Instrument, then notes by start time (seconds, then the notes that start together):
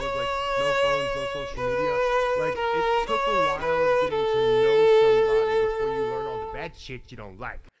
violin
0.00 C#5
1.56 B4
2.55 A#4
3.07 C#5
3.61 B4
4.10 A4